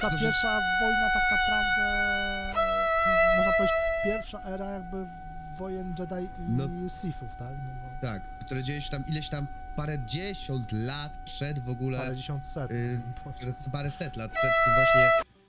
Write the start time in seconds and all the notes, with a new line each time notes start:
0.00 F#5
2.55 E5
4.24 F#5
14.35 E5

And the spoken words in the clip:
ta że- pierwsza wojna tak naprawdę, jak można powiedzieć, pierwsza era jakby wojen Jedi i No. Sithów, tak? No bo Tak, które dzieje się tam ileś tam parę dziesiąt lat przed w ogóle... parę dziesiąt set. y, no, Teraz parę set lat przed właśnie